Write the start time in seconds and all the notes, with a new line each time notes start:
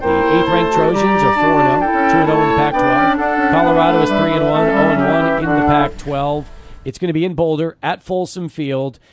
0.00 A#3 E4 C5 G5
0.45 A3 A5
0.70 F#4
0.87 G3 G4 D5
0.94 A#5
1.34 D4 F#4 A5
1.80 E4 A4 G5
1.92 C#4
2.25 A3 C#5 A5
2.70 B3 D4 D5 G5
2.95 C#4
3.17 D4 A4 F#5
3.36 C#4
3.62 B3 B4
3.87 A3
4.08 G3 E5
4.29 E3
4.52 A3 C#4 A4
4.71 G3
4.94 F#3 G4
5.18 E3
5.41 D3 D4 F#4 F#5
5.67 E4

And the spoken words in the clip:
The eighth ranked Trojans are 4 0. 2 0 in the Pac 12. Colorado is 3 1, 0 1 in the Pac 12. It's going to be in Boulder at Folsom Field.